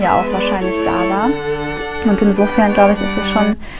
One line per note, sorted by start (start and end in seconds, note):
0.00 0.59 G#3
0.00 0.59 B3
0.00 0.58 B4
0.00 0.29 E5
0.30 0.59 D5
0.58 1.17 A3
0.58 1.18 E4
0.58 2.34 A4
0.58 1.17 C#5
1.17 1.76 D3
1.17 3.53 D4
1.17 2.35 F#5
1.79 2.08 D4
2.08 2.36 C#4
2.34 2.94 B3
2.34 2.63 B4
2.34 2.94 G5
2.69 2.96 C#5
2.94 3.53 G3
2.94 3.53 D5
2.94 3.53 F#5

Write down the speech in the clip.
ja auch wahrscheinlich da war. Und insofern, glaube ich, ist es schon